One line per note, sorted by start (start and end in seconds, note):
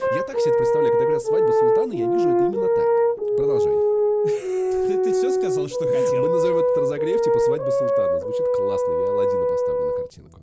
0.00 0.31 C5
0.33 1.24 A#4
1.24 1.87 A4
1.92 2.53 F4
2.53 3.16 A#4
3.18 4.41 G#4
4.41 5.67 F#4
5.70 6.96 B4
6.96 7.58 A#4
7.58 8.21 C#5
8.21 10.10 B4